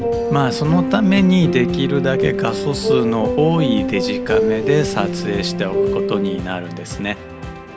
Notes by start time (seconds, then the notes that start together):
0.00 A#3
0.69 C4
1.43 F3
2.13 G3
2.82 A3
3.20 B3
3.56 C4
3.92 B3
4.28 A3
4.62 G3
4.97 F3
5.72 G3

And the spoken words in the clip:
まあそのためにできるだけ画素数の多いデジカメで撮影しておくことになるんですね。